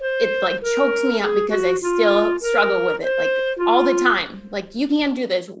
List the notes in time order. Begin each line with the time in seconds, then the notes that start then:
0.00 C5
0.61 A#4
1.20 G#4
1.49 F#4
1.81 F4
2.40 A#4
3.01 C5
3.56 F4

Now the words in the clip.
it like chokes me up because I still struggle with it. Like all the time. Like you can't do this.